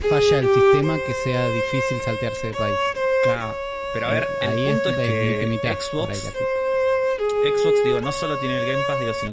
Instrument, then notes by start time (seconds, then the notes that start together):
violin
0.02 G#4
0.41 G4
0.83 C5
2.53 C#5
2.94 C5
3.40 C#5
6.33 C5
7.18 G#4
8.02 C#5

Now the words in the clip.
falla del sistema que sea difícil saltearse de país. Claro, pero a ver, el Ahí punto es, es y que mitad, Xbox, la culpa. Xbox, digo, no solo tiene el Game Pass, digo, sino